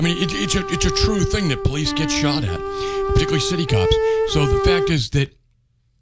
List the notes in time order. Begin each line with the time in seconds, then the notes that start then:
0.02 G4
1.83 D4
2.46 G4
3.67 A4
4.28 G4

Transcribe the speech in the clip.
I mean, it, it's a it's a true thing that police get shot at, particularly city cops. So the fact is that